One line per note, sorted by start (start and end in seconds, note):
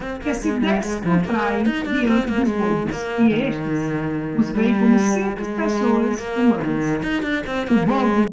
0.00 0.20 C4
0.21 0.41 A#3
0.42 0.61 G#3
0.61 0.81 G3
0.82 1.03 G#3
1.04 1.24 F3
1.24 1.65 A#3
1.65 1.85 D#4
1.85 2.06 D4
2.08 2.28 C4
2.28 2.46 A#3
2.46 2.87 G#3
2.91 3.30 A#3
3.30 4.53 D#3
4.53 5.36 G3
5.37 6.17 G#3
6.17 6.59 A#3
6.63 7.03 D#3
7.03 7.22 D#4
7.22 7.43 D4
7.46 7.67 C4
7.67 7.87 A#3
7.87 8.28 G#3